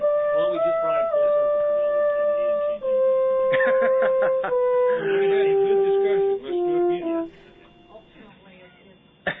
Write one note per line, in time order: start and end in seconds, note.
0.00 0.55 D5
0.55 1.11 E5
1.11 2.80 D5
2.81 4.48 C5
4.48 5.00 B4
5.00 6.40 G4
6.47 7.00 F4
7.00 7.28 E4